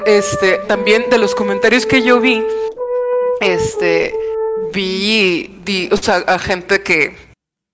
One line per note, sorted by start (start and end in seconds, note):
0.00 0.67 D5
0.72 1.73 B4
1.74 2.75 A4
2.76 3.41 B4
3.41 3.73 A4
3.73 4.07 G#4
4.10 4.77 A4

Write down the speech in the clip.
Este, también de los comentarios que yo vi, este, vi, o sea, a gente que,